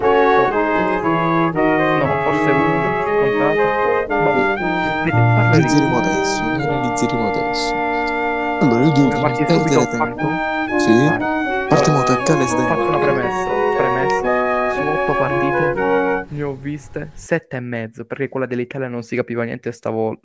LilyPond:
<<
  \new Staff \with { instrumentName = "trumpet" } { \time 4/4 \tempo 4 = 118 cis''4 c''4 cis''4 dis''4 | e''2 dis''2 | f''4 g''4 f''4 g''4~ | g''4 f''2.~ |
f''1 | g''4 gis''4 fis''4 gis''4~ | gis''2 ais''2 | gis''2. fis''4 | }
  \new Staff \with { instrumentName = "flute" } { \time 4/4 fis'4 gis'2 ais'8 c''8 | cis''2. c''4 | ais'1~ | ais'1~ |
ais'1~ | ais'2. dis''4 | cis''2~ cis''8 b'8 cis''8 ais'8 | dis''4 cis''4. b'8 ais'4 | }
  \new Staff \with { instrumentName = "saxophone" } { \time 4/4 cis'4 dis'4 e'4 fis'4 | gis'2~ gis'8 dis'8 gis'4 | d'4 dis'4 d'4 dis'4~ | dis'4 d'2.~ |
d'1 | dis'4 f'4 dis'8 fis'4. | f'8 dis'8 f'4 fis'2~ | fis'2 f'4 cis'4 | }
  \new Staff \with { instrumentName = "tuba" } { \time 4/4 a4 gis8 fis8 e4 dis4 | cis8 dis8 e8 fis8 gis4. ais8 | gis8 g8 f8 dis8 ais,4 dis8 f8 | g8 dis8 ais2.~ |
ais1 | dis'4 d'4 dis'8 cis'8 b4 | cis'8 b8 ais8 gis8 fis8 gis8 ais8 fis8 | b4 cis'4 cis4 fis4 | }
>>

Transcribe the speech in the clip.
No. No, forse una scontata. Vabbè. Vedi, parleremo. Analizzeremo adesso, ne analizzeremo adesso. Allora, io direi di perdere tempo. Sì, Vai. partiamo da Galles Faccio una Danimarca. premessa. Premessa. Su otto partite ne ho viste sette e mezzo, perché quella dell'Italia non si capiva niente e stavo,